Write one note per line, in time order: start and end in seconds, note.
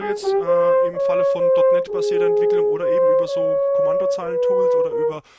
0.00 0.21 G#4
0.22 0.45 G4
0.45 0.92 C5
0.93 1.38 C#5
1.38 1.85 C5
1.87 2.79 G#4
2.79 3.26 C5
3.26 4.20 C#5
4.22 4.90 B4
4.90 5.13 A#4